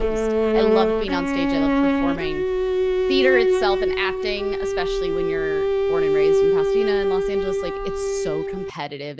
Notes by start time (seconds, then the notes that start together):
0.00 A3
1.08 C#4
2.18 F#4
4.37 G4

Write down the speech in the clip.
it was I loved being on stage. I loved performing. Theater itself and acting, especially when you're born and raised in Pasadena and Los Angeles, like it's so competitive